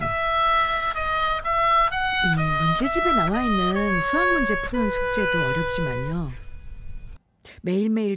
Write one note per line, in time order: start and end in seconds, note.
0.00 0.94 E5
0.94 1.42 D#5
1.44 1.91 E5
1.91 2.37 F#5
2.37 2.83 D#5
2.83 3.30 E5
3.32 3.74 D#5
3.74 4.68 C#5
4.73 6.14 B4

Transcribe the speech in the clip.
뭐. 이 문제집에 나와 있는 수학 문제 푸는 숙제도 어렵지만요. 매일매일